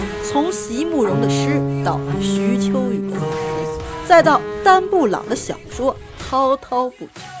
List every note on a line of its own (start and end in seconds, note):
0.00 1.05 G#3
1.09 2.11 C#3
2.11 3.16 G3
3.18 4.22 D#3
4.22 5.28 G#3